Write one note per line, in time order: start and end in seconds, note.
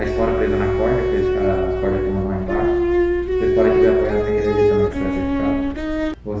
0.00 2.47 F#4
2.47 3.27 F4
3.27 4.09 F#4
4.09 4.91 G#4
4.92 5.74 C#4
5.76 6.14 D#4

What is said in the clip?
a espora presa na corda, que a corda tem uma mão embaixo. Se a espora estiver apoiada naquele ali também é desclassificado. Ou